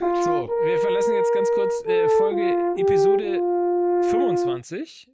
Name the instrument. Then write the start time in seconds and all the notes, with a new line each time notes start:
horn
0.00 F4
0.47 A#4
1.85 A4
2.30 F4
2.75 G4
3.22 F4